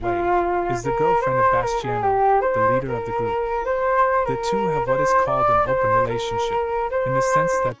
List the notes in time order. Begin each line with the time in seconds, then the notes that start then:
0.01 F4
0.83 A#4
1.21 C5
1.61 A#4
1.82 G#4
2.02 G4
2.41 C5
2.87 A#4
3.65 C5
4.25 A#4
4.86 C5
5.26 D5
5.66 C5
6.08 A#4
6.90 C5